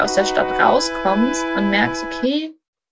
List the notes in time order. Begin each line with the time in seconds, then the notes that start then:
0.00 D#4 F#4 B4 F#5
0.75 E4 G#5